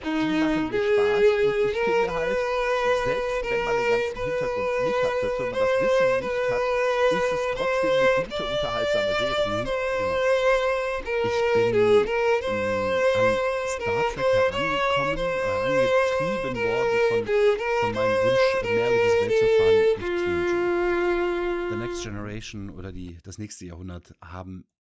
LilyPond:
\new Staff \with { instrumentName = "violin" } { \time 4/4 \tempo 4 = 87 dis'4 gis'4. ais'8 b'4~ | b'4 ais'4 b'2 | c''4 b'2 c''4 | d''2 c''2 |
ais'4 gis'8 ais'8 c''2 | ais'8 c''8 cis''4 c''2 | ais'4 gis'8 ais'8 c''4 ais'4 | a'4 f'2. | }